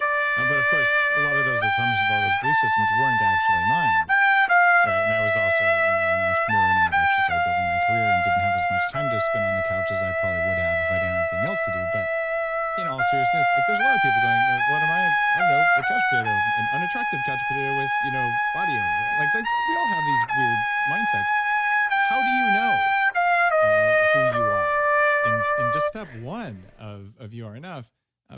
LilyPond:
\new Staff \with { instrumentName = "trumpet" } { \time 4/4 \tempo 4 = 74 d''2 g''4 a''4~ | a''4 g''8 f''8 e''2 | a''8 g''8 f''2 e''4~ | e''1 |
f''4 g''4 gis''4 f''8 fis''8 | gis''1 | ais''4 gis''2 g''4~ | g''8 f''8 dis''4 d''2 | }